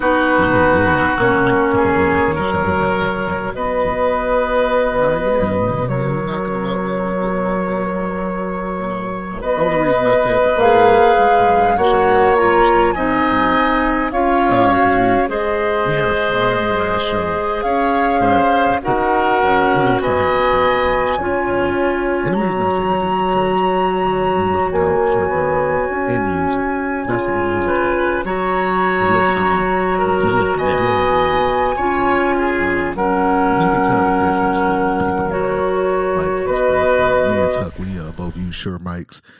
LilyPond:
<<
  \new Staff \with { instrumentName = "flute" } { \time 4/4 \tempo 4 = 51 b'4 cis''2 dis''4~ | dis''4 cis''2. | dis''4 f''4 fis''8 ais''8 gis''4 | f''4 dis''2 f''4 |
fis''4 gis''2 ais''4~ | ais''4 gis''2. | ais''2 gis''2 | fis''2 cis''4 dis''4 | }
  \new Staff \with { instrumentName = "oboe" } { \time 4/4 fis'4. gis'8 ais'4 b'4~ | b'4 ais'2. | b'2 cis''4 dis''4 | cis''4 c''2 cis''8 c''8 |
ais'4 dis''4 cis''2~ | cis''2.~ cis''8 b'8 | cis''4. ais'8 dis''4 cis''8 gis'8 | ais'2. b'4 | }
  \new Staff \with { instrumentName = "clarinet" } { \time 4/4 dis'4 cis'4 fis'2~ | fis'1~ | fis'4 gis'4 fis'8 f'8 dis'4 | f'8 fis'8 gis'2. |
fis'2 f'4 fis'4~ | fis'2. f'4 | fis'2. f'4 | cis'2 fis'2 | }
  \new Staff \with { instrumentName = "bassoon" } { \time 4/4 b4 ais4 fis4 b4~ | b4 fis2. | b4 ais8 gis8 ais4 c'4 | cis'4 gis2 cis'4 |
dis'8 cis'8 b4 cis'4 fis4~ | fis4 ais8 b8 cis'4 cis4 | fis2 b4 cis'4 | fis2. b4 | }
>>